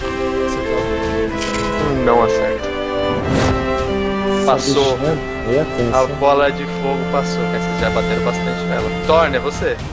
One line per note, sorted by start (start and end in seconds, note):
0.00 0.63 C4
0.00 2.60 E4
0.00 0.64 G4
0.00 1.26 C5
0.64 1.30 A3
0.64 1.28 A4
1.28 1.92 G#3
1.28 1.92 B4
1.28 1.94 E5
1.92 2.57 A3
1.92 2.60 A4
1.92 2.58 C5
2.58 3.23 B3
2.58 3.22 D4
2.58 6.43 G4
2.58 3.22 D5
3.22 4.18 C4
3.22 3.88 C4
3.22 3.87 E5
3.87 4.49 G3
3.87 4.51 D5
4.19 4.51 B3
4.49 6.42 C3
4.49 9.65 C4
4.49 6.44 E5
6.43 9.65 F3
6.43 9.65 A4
6.43 9.65 F5